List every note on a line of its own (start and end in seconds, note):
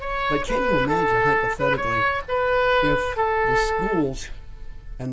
0.00 0.45 C#5
0.48 0.88 B4
0.88 1.55 A4
1.59 1.76 B4
1.76 2.21 C#5
2.28 3.16 B4
3.16 4.06 A4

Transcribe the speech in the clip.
But can you imagine hypothetically if the schools and